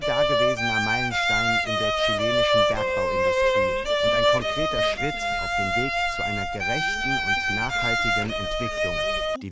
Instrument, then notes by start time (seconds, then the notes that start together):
violin
0.01 D5
0.56 G5
1.10 F5
1.65 D#5
2.19 D5
2.75 C5
3.85 D5
4.41 D#5
4.96 F5
6.59 G5
7.69 F5
8.28 D#5